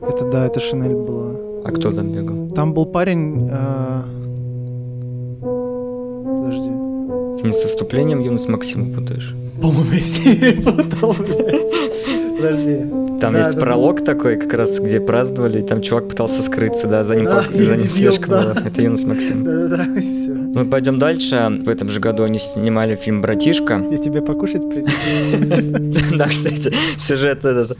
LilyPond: \new Staff \with { instrumentName = "tuba" } { \time 4/4 \tempo 4 = 72 b8 ais8 gis4 e4 fis4 | b,2~ b,8 b4 c'8~ | c'8 b8 a8 b4 b,4 e8~ | e4. a4 e'8 d'8 c'8~ |
c'8 d'4 g2 c'8 | ais8 a8 g8 f4 c'4.~ | c'2~ c'8 cis'4. | d'2 d2 | }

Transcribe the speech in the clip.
Это да, это Шинель было. А кто там бегал? Там был парень... э, Подожди. Ты не с выступлением Юнус Максима путаешь? По-моему, я с ней перепутал, блядь. Подожди. Там Да, есть да, да. пролог такой, как раз где праздновали, и там чувак пытался скрыться, да, за ним, Да, я за ним дебил, слежка да. была. Это Юнус Максим. Да-да-да, и все. Ну, пойдем дальше. В этом же году они снимали фильм «Братишка». Я тебе покушать принес. Да, кстати, сюжет этот